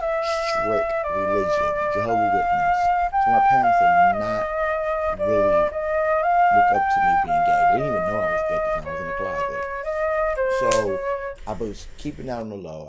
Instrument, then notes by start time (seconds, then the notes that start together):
flute
0.00 E5
1.03 D5
2.07 F5
3.12 G5
3.63 F5
4.12 D#5
5.18 D5
5.71 D#5
6.22 F5
6.73 G5
7.27 F5
7.77 D#5
8.84 C#5
9.83 D#5
10.36 C5
10.86 C#5